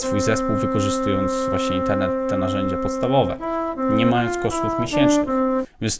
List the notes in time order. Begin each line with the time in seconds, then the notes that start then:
0.00 C4
3.39 E4
3.76 C4
4.14 F4
4.49 E4
4.91 D4
5.25 C4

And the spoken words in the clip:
swój zespół wykorzystując właśnie internet, te narzędzia podstawowe, nie mając kosztów miesięcznych. Więc